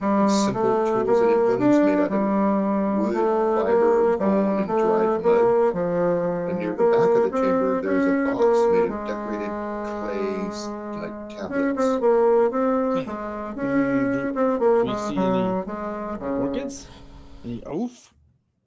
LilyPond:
\new Staff \with { instrumentName = "bassoon" } { \time 4/4 \tempo 4 = 115 g4 a4 ais4 d'4 | g2 a4 ais4 | g4 a4 ais4 f4~ | f4 ais4 c'4 cis'4 |
ais4 gis2.~ | gis2 cis'8 c'8 ais4 | c'4 gis4 cis'4. c'8 | ais8 gis8 fis4 gis4 cis4 | }